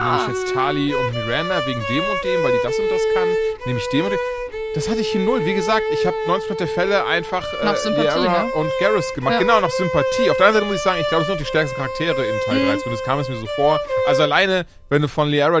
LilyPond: \new Staff \with { instrumentName = "violin" } { \time 4/4 \tempo 4 = 134 fis'2 b'8 d''4. | cis''4 b'4 a'2 | b'2 a'2~ | a'1~ |
a'8 d''2 c''4.~ | c''8 b'4 c''2 d''8~ | d''4. c''2~ c''8~ | c''2 d''4 c''4 | }